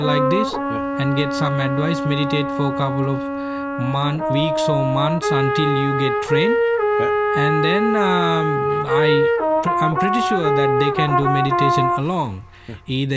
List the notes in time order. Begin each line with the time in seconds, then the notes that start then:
0.00 C4
0.54 C#4
4.18 D#4
5.21 G#4
6.28 A#4
6.78 G#4
8.87 A#4
9.39 D#4
9.65 F4
9.94 F#4
10.42 G#4
10.95 F#4
11.09 F4
11.24 F#4
11.49 F4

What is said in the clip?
like this yeah. and get some advice meditate for a couple of month, weeks or months until you get trained yeah. and then um, i i'm pretty sure that they can do meditation along yeah. either